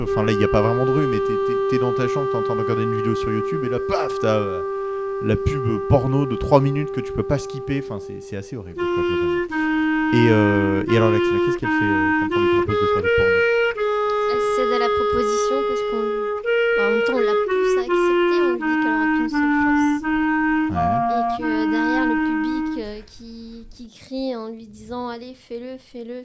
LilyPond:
\new Staff \with { instrumentName = "clarinet" } { \time 4/4 \tempo 4 = 84 g'1~ | g'1~ | g'1~ | g'16 f'4 dis'2 f'8.~ |
f'16 dis'4 f'8 gis'8 ais'4 gis'8.~ | gis'2. ais'4 | gis'8 fis'8 f'4 dis'4 d'4 | dis'4 ais4 dis'2 | }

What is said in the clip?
Enfin, là, il n'y a pas vraiment de rue, mais t'es es, dans ta chambre, t'es en train de regarder une vidéo sur YouTube, et là, paf, t'as la pub porno de 3 minutes que tu peux pas skipper. Enfin, c'est assez horrible, quoi, globalement. Et, euh, et alors, Alexandra, qu'est-ce qu'elle fait euh, quand on lui propose de faire du porno? Elle cède à la proposition parce qu'on lui. bon, en même temps, on la pousse à accepter, on lui dit qu'elle aura qu'une seule chance. Ouais. Et que derrière le public euh, qui, qui crie en lui disant Allez, fais-le, fais-le,